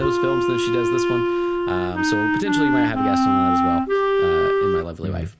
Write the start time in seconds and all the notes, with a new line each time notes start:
0.00 F4
1.93 D#4
2.43 D4
2.92 C4
3.87 G4